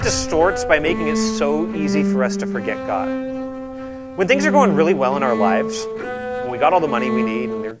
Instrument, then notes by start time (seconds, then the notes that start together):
double bass
0.00 C4
0.42 B3
0.88 A3
1.72 G3
2.57 C4
4.29 G3
5.14 A3
6.02 B3
6.86 A3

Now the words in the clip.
distorts by making it so easy for us to forget God. When things are going really well in our lives, when we got all the money we need and they're